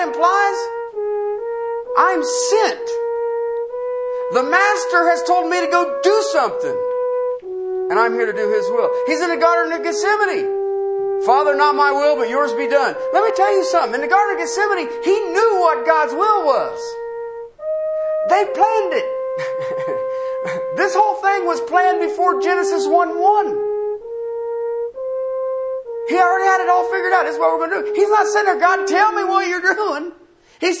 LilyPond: \new Staff \with { instrumentName = "horn" } { \time 4/4 \tempo 4 = 65 ais'4 gis'8 ais'8 b'4 ais'4 | b'2 cis''4 b'4 | fis'4 b'4 ais'8 gis'8 g'4~ | g'4 ais'4 c''4 ais'4~ |
ais'2. dis''4 | c''2. ais'8 gis'8 | g'4 gis'4 ais'4 c''4 | ais'2 gis'4 g'8 f'8 | }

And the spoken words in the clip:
implies? I'm sent. The master has told me to go do something. And I'm here to do his will. He's in the Garden of Gethsemane. Father, not my will, but yours be done. Let me tell you something. In the Garden of Gethsemane, he knew what God's will was. They planned it. this whole thing was planned before Genesis 1 1. He already had it all figured out. This is what we're going to do. He's not sitting there, God, tell me what you're doing. He's